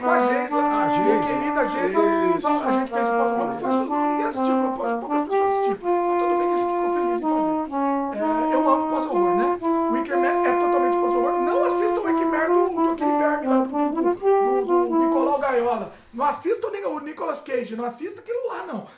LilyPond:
\new Staff \with { instrumentName = "saxophone" } { \time 4/4 \tempo 4 = 125 b4 d'2. | e'4 d'8 c'8 ais4. c'8 | d'4 c'4 ais8 d'8 g'4 | f'2. dis'4 |
cis'4 dis'2 f'4 | e'4 f'2.~ | f'4 e'4 f'8 e'8 d'4 | c'8 d'8 e'16 f'16 g'4 f'8 e'4 | }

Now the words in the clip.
com a Geisla. A Geisla. Minha querida Geisla. A gente fez em pós-horror. Ninguém assistiu, poucas pessoas assistiram. Mas tudo bem que a gente ficou feliz em fazer. É, eu amo pós-horror, né? Wicker Man é totalmente pós-horror. Não assistam o Wicker Man do, do aquele verme lá, do, do, do, do, Nicolau Gaiola. Não assistam o Nicolas Cage, não assista aquilo lá, não.